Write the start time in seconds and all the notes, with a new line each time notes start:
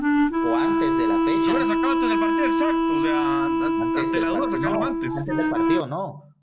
0.00 D4
0.29 E4
5.26 D#4
5.52 E4